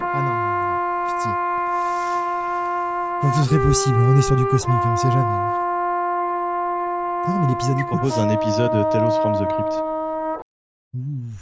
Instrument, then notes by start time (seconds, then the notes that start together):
trombone
0.00 F4
3.46 G4
4.63 F4
8.08 D#4